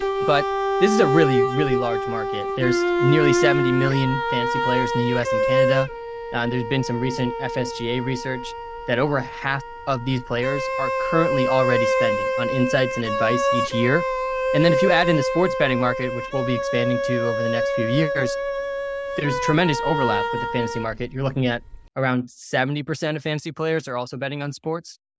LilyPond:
\new Staff \with { instrumentName = "violin" } { \time 4/4 \tempo 4 = 92 g'1 | f'2 ais'2 | c''4 ais'2.~ | ais'1 |
c''1 | cis''4 c''2.~ | c''4 cis''2.~ | cis''4. b'8 ais'2 | }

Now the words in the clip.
But this is a really, really large market. There's nearly 70 million fantasy players in the US and Canada. Uh, there's been some recent FSGA research that over half of these players are currently already spending on insights and advice each year. And then if you add in the sports betting market, which we'll be expanding to over the next few years, there's tremendous overlap with the fantasy market. You're looking at around 70% of fantasy players are also betting on sports.